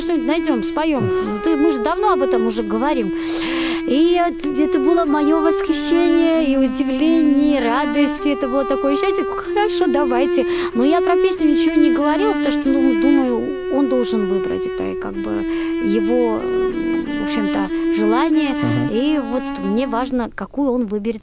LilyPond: \new Staff \with { instrumentName = "viola" } { \time 4/4 \tempo 4 = 95 e'4. fis'8 gis'4 fis'4 | e'2. fis'4 | g'4 d'4 c'2 | d'4 g'2 f'4~ |
f'4 fis'4 e'4 d'4 | e'4 fis'2. | e'2 fis'8 e'8 d'4 | e'4 d'4 cis'2 | }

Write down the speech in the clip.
что-нибудь найдем, споем. Ну, мы же давно об этом уже говорим. И это было мое восхищение и удивление, и радость. Это было такое счастье. Хорошо, давайте. Но я про песню ничего не говорила, потому что ну, думаю, он должен выбрать. Это как бы его, в общем-то, желание. Угу. И вот мне важно, какую он выберет